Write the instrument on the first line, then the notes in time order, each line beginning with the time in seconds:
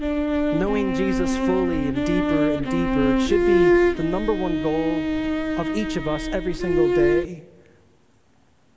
viola
0.00 D4
0.66 C4
1.95 D4
2.64 C4
3.29 F4
3.95 D#4
6.59 F4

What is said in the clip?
Knowing Jesus fully and deeper and deeper, it should be the number one goal of each of us every single day.